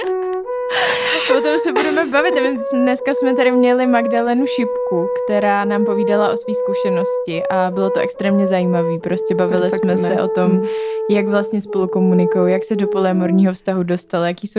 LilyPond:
\new Staff \with { instrumentName = "horn" } { \time 4/4 \tempo 4 = 142 fis'4 b'2 ais'4 | fis'4 b'4 cis''4 b'4~ | b'4 cis''4 b'2~ | b'4~ b'16 ais'2 b'8.~ |
b'4~ b'16 cis''4 b'4 cis''8.~ | cis''16 b'4 a'2~ a'8.~ | a'2.~ a'8 gis'8 | a'2 gis'4 e'4 | }